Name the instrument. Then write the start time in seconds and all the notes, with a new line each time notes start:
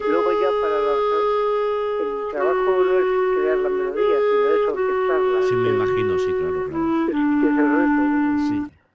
clarinet
0.00 G#4
2.36 F#4
3.93 G#4
4.73 F#4
6.70 E4
7.09 D4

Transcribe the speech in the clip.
Luego ya para la, el trabajo no es crear la melodía, sino es orquestarla. Sí, me imagino, sí, claro, claro. es, que es el reto, ¿no? Sí.